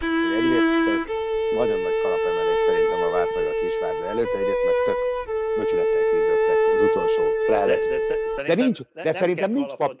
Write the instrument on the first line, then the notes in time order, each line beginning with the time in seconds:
violin
0.01 E4
1.07 A4
4.23 B4
5.26 A4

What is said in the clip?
hogy egyrészt ez nagyon nagy kalapemelés szerintem a vált meg a Kisvárda előtt, egyrészt mert tök böcsülettel küzdöttek az utolsó lehelet. De, de, de, de, nincs, de nem szerintem nincs pap...